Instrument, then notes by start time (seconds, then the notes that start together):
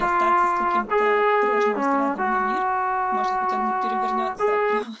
trombone
0.00 F4
0.90 G#4
1.75 C#4
2.18 F#4
4.39 G#4